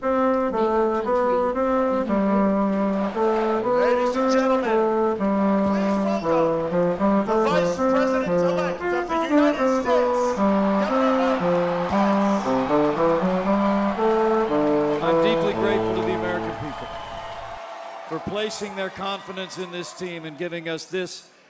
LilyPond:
\new Staff \with { instrumentName = "bassoon" } { \time 4/4 \tempo 4 = 116 c'4 a4 b4 c'4 | g2 a4 b4 | c'4 a4 g2 | e4 f8 g8 a8 f8 c'4 |
f4 f'8 e'8 d'8 c'8 b4 | g4 c'4 f4 g4 | c8 d8 e8 fis8 g4 a4 | d4 e4 a,2 | }